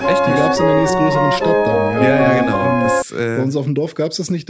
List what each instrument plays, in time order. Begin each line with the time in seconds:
0.00 tuba C#4, trombone F4, horn C#5, trumpet G#5
0.28 tuba C4, trombone F#4
0.56 tuba C#4, trombone G#4, trumpet A#5
0.84 tuba F#3, trombone F#4
1.13 trombone F4
1.38 tuba G#3, trombone D#4, horn C5, trumpet G#5
1.64 tuba A#3, horn C#5
1.92 tuba C4, trombone G#4, horn D#5
2.18 trombone F#4
2.49 tuba C#4, trombone F4, horn C#5
2.77 horn C5